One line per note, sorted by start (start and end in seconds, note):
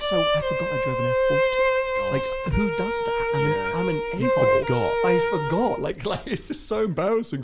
0.00 0.40 D5
0.40 2.50 C5
2.50 4.18 A#4
4.21 4.62 C5
4.62 5.88 A#4